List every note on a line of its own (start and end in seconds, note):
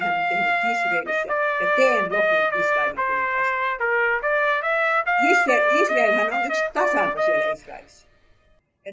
0.00 1.05 F5
1.05 1.26 D#5
1.28 2.10 D5
2.10 2.51 D#5
2.51 2.93 D5
2.97 3.79 C5
3.79 4.21 A#4
4.22 4.62 D5
4.62 5.04 E5
5.06 5.47 F5
5.47 5.88 D5
5.88 6.30 D#5
6.31 6.49 F5
6.49 6.70 D#5
6.75 7.16 D5
7.16 7.58 D#5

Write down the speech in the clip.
hän on tehnyt Israelissa, ja teen lopun Israelin kuninkaista. Israelhan on yksi tasanko siellä Israelissa. Ja